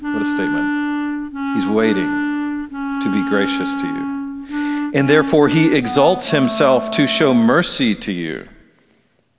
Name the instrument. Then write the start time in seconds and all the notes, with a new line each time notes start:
clarinet
0.00 D4
1.31 C#4
1.79 D4
2.69 C#4
4.48 D4
4.92 C#4
5.35 D4
5.78 B3
6.24 A3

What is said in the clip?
What a statement. He's waiting to be gracious to you. And therefore, he exalts himself to show mercy to you.